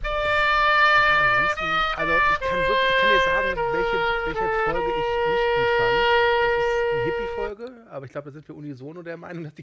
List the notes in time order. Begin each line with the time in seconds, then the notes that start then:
0.03 D5
1.56 D#5
1.98 D5
2.40 C5
3.56 A#4
4.34 A4
4.73 A#4